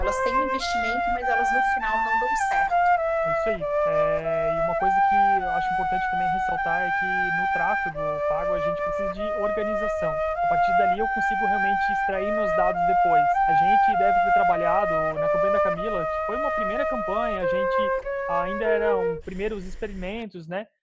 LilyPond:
\new Staff \with { instrumentName = "flute" } { \time 4/4 \tempo 4 = 100 c''4 f''4 g''4 a''4 | g''8 f''8 e''4 d''4 e''4 | g''4 fis''2 g''4~ | g''4~ g''16 d''2 dis''8.~ |
dis''4~ dis''16 f''4 g''4.~ g''16~ | g''16 dis''4 f''4 g''4 f''8.~ | f''16 dis''4 d''4 dis''4.~ dis''16~ | dis''4 c''4 cis''4 ais'4 | }